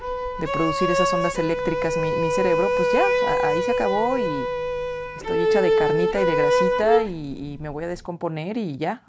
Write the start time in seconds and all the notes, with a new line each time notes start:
0.00 B4
0.45 C#5
1.35 B4
5.24 A4
6.14 B4
6.83 A4